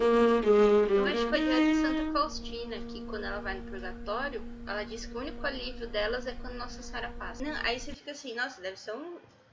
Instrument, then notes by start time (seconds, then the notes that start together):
viola
0.00 A#3
0.43 G#3
0.88 G3
1.12 A#3
1.34 D#4
2.22 A#3